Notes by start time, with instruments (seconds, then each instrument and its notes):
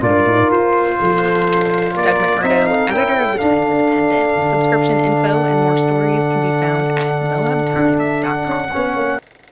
0.00 tuba D4, trombone F4, horn A#4, trumpet D5
0.26 tuba D#4
0.51 tuba F4, trumpet C5
0.99 tuba F3, horn A4
1.94 tuba A#3, horn A#4, trumpet D5
2.41 tuba C4, trombone D#4, horn C5, trumpet E5
2.66 horn A4, trumpet F5
2.90 tuba C#4, trombone E4, horn A#4, trumpet G5
3.16 horn A4
3.37 trombone D4, tuba D4, trumpet F5
4.35 tuba D3
5.32 trumpet F#5
7.75 tuba D4
7.98 trumpet E5
8.23 trumpet F#5
8.46 tuba C#4
8.72 tuba B3, trombone C#4, horn C#5
8.95 tuba A#3